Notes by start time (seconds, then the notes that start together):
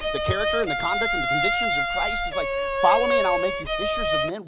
0.00 D#5
0.66 F5
2.31 C#5
3.66 D#5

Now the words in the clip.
the character and the conduct and the convictions of Christ. It's like, follow me and I'll make you fishers of men.